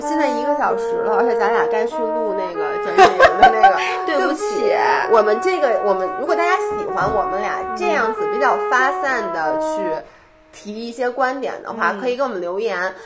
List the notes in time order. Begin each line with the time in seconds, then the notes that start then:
0.00 D4
0.65 A#3
1.90 D#4
2.53 G#4
3.16 F#4
4.38 G#4
5.01 F#4
6.25 G#4
6.88 F#4
7.81 G#4
7.99 A4
8.16 G#4
8.77 F#4
9.09 E4
9.40 D#4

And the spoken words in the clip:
现在一个小时了，而且咱俩该去录那个健身营的那个。对不不起我们这个我们如果大家喜欢我们俩这样子比较发散的去提一些观点的话，嗯可以给我们留言。